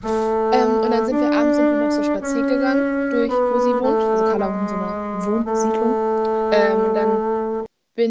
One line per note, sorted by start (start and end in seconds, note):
0.03 1.10 A3
1.10 2.19 D4
2.21 3.28 C#4
3.28 3.82 B3
3.82 4.36 A3
4.37 5.44 G#3
5.44 7.63 A3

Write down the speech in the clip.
Ähm, und dann sind wir abends sind wir noch so spazieren gegangen, durch wo sie wohnt. Also Carla wohnt in so einer Wohnsiedlung. Ähm, und dann bin